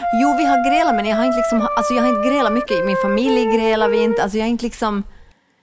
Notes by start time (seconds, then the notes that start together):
0.00 F5
1.04 E5
1.58 D5
2.68 C5
3.24 A4
3.77 A#4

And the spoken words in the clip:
Jo, vi har grälat, men jag har inte, liksom, alltså, jag har inte grälat mycket. I min familj grälar vi inte. Alltså, jag är inte liksom...